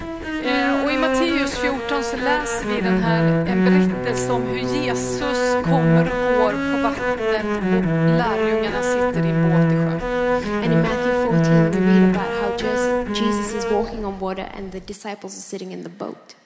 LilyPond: \new Staff \with { instrumentName = "cello" } { \time 4/4 \tempo 4 = 138 e'8 dis'8 cis'4 c'4 cis'8 b8 | ais4 b8 ais8 gis8 fis8 e4 | fis4 b,2. | b4 e4 b4 cis'4 |
b8 a8 gis8 fis8 e4 a4 | b4 e2 b4 | gis8 e8 b4 e4 fis4 | ais4 b4 gis4 ais4 | }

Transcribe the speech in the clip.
Eh, Och i Matteus 14 så läser vi den här, en berättelse om hur Jesus kommer och går på vattnet och lärjungarna sitter i en båt i sjön. And in Matthew 14, we read about how Jesus is walking on water and the disciples are sitting in the boat.